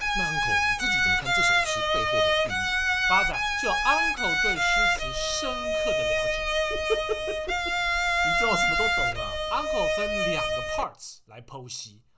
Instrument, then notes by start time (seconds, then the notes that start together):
violin
0.00 G#5
0.79 F#5
1.25 F5
1.64 D#5
2.49 F#5
3.33 G#5
4.16 F#5
4.56 F5
4.98 D#5
7.47 F5
9.15 D#5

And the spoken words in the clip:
那 Uncle 你自己怎么看这首诗背后的寓意？发展，就 Uncle 对诗词深刻的了解，你知道我什么都懂啊。Uncle 分两个 parts 来剖析，